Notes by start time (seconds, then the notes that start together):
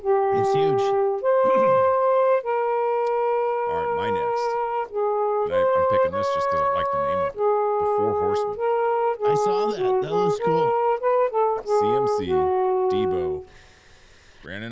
0.00 G4
1.21 C5
2.42 A#4
4.89 G#4
5.49 C5
6.09 C#5
7.34 G#4
8.56 A#4
9.16 G#4
9.74 F#4
10.07 G#4
10.38 A#4
11.00 B4
11.29 A4
11.64 G#4
12.24 F#4